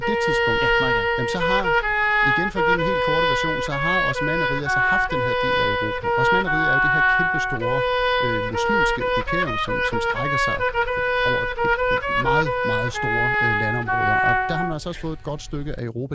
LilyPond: \new Staff \with { instrumentName = "oboe" } { \time 4/4 \tempo 4 = 130 ais'2. b'8 ais'8 | gis'4. ais'8 b'2 | cis''4 b'4 fis'4 b'4~ | b'4 ais'4 fis'2~ |
fis'8 b'2 ais'4 b'8 | cis''8 dis''8 b'8 ais'8 cis''4 b'16 ais'16 b'8~ | b'4 ais'8 b'8 cis''8 ais'8 b'4 | gis'2 fis'2 | }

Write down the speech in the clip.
det tidspunkt, ja, meget gerne. Jamen, så har igen for at give en helt korte version, så har Osmaneriet altså haft den her del af Europa. Osmaneriet er jo det her kæmpe store øh, muslimske imperium, som, som strækker sig øh, over et meget, meget store øh, landområder. Og der har man altså også fået et godt stykke af Europa.